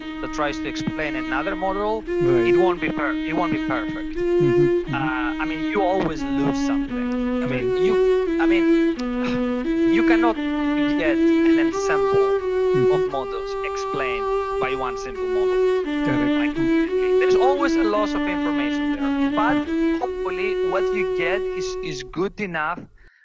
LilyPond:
\new Staff \with { instrumentName = "viola" } { \time 4/4 \tempo 4 = 87 dis'2. f'4 | dis'2 f'4 dis'4~ | dis'4 cis'4 b4 fis'4 | e'4 b4 e'4 d'4 |
e'4 g'4 fis'4 g'4~ | g'2 fis'4 d'4 | e'8 fis'4 e'8 d'4. cis'8 | d'8 e'8 fis'2. | }